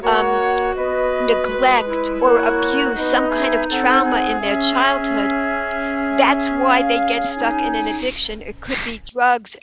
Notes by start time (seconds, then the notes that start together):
0.00 A#3 F#4 C#5 F#5
0.75 B3 B4 D#5
1.47 G#3 B4
1.86 E4
2.20 A#3 F#4 C#5
2.92 B3 D#4 D#5
3.29 G#4 E5
3.69 C4 A4 F#5
4.04 G#4
4.39 C#4 E5
6.60 F5
7.30 D#4 G#5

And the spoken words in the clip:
um, neglect or abuse some kind of trauma in their childhood that's why they get stuck in an addiction. It could be drugs